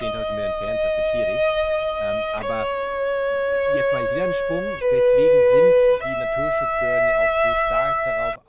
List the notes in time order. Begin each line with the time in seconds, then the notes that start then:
0.00 D#5
2.42 C#5
4.81 B4
6.00 E5